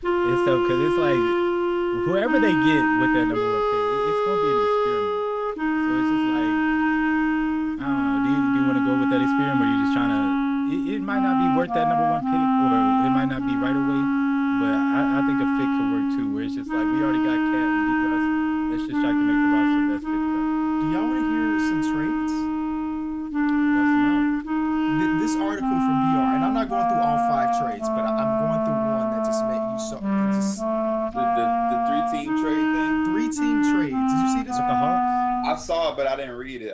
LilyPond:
\new Staff \with { instrumentName = "clarinet" } { \time 4/4 \tempo 4 = 54 f'2 dis'4 gis'4~ | gis'4 dis'2 cis'4~ | cis'2 c'8 ais8 c'4 | cis'2. dis'4~ |
dis'4 d'4 dis'2~ | dis'4 d'4 dis'4 c'4 | ais4 a2 g8 a8 | ais4 dis'4 d'8 c'8 b4 | }